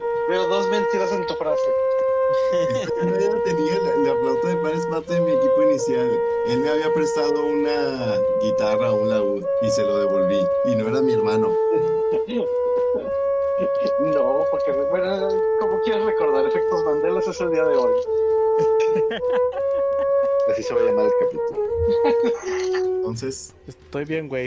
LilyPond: \new Staff \with { instrumentName = "horn" } { \time 4/4 \tempo 4 = 83 ais'2 c''2 | ais'2. c''4 | ais'2. c''4~ | c''4 cis''2 a'4~ |
a'4 b'4 cis''2~ | cis''4 a'2. | b'4 a'4. b'8 cis''4~ | cis''8 b'4 ais'16 gis'16 ais'4 fis'4 | }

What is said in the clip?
Veo dos mentiras en tu frase. La tenía, la, la flauta de es parte de mi equipo inicial. Él me había prestado una guitarra, un laúd, y se lo devolví. Y no era mi hermano. No, porque, bueno, como quieres recordar, efectos Mandela es el día de hoy. Así se va a llamar el capítulo. Entonces, Estoy bien, güey.